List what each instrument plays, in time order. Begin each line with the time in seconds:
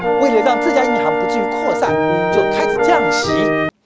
0.00 tuba A#3, trombone D4, horn A#4, trumpet F5
1.82 trombone D#4, trumpet G5
1.88 tuba D#3
2.08 tuba F3
2.32 tuba G3
2.56 tuba G#3
2.77 tuba A#3, trombone D4, trumpet F5
3.22 tuba D#3, trombone G4, trumpet D#5